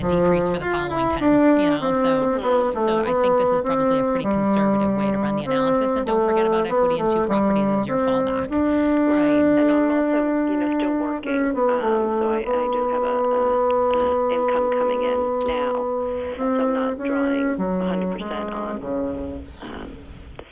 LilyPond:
\new Staff \with { instrumentName = "bassoon" } { \time 4/4 \tempo 4 = 99 f4 f'8 e'8 d'4 c'4 | b8 a8 b4 c'4 g4~ | g4 c'4 a4 b8 a8 | g4 c'4 d'2~ |
d'2~ d'8 cis'8 b8 a8~ | a8 b2.~ b8~ | b2. c'4 | cis'4 fis4 gis4 cis4 | }